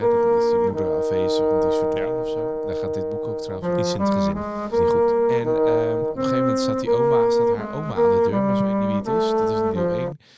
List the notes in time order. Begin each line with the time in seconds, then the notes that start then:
0.00 A#3
0.72 D#3
3.61 F3
3.97 G3
4.33 G#3
4.70 A#3
5.43 D#3
6.15 C4
6.85 A#3
7.57 G#3
7.95 A#3
8.30 G3
9.04 A3
9.74 F3